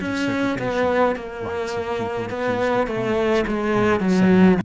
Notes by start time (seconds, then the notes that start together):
0.00 C#4
0.58 B3
1.15 A#3
2.29 B3
2.86 A3
3.47 G#3
4.00 F#3